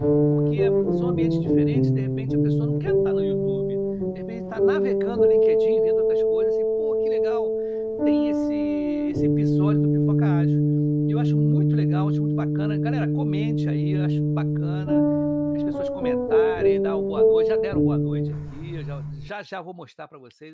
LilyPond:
\new Staff \with { instrumentName = "tuba" } { \time 4/4 \tempo 4 = 105 d4 g8 f8 e8 d8 c4 | d4 g2 fis4 | g4 a2.~ | a2 d'2 |
d1~ | d1~ | d2 d'4. cis'8 | b8 a8 g4 a4 d4 | }